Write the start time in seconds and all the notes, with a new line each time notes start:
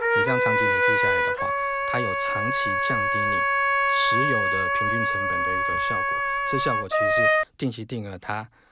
0.00 A#4
0.26 B4
1.37 C#5
6.91 D#5